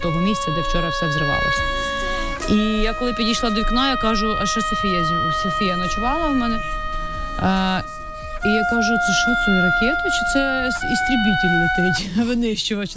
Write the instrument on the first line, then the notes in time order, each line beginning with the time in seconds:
oboe
0.00 C#5
2.40 D#5
8.41 F5
10.79 F#5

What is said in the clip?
того місця, де вчора все взривалося. І я коли підійшла до вікна, я кажу: а що Софія Софія ночувала в мене? Е, і я кажу, це що це ракета? Чи це істрібітель летить, винищувач?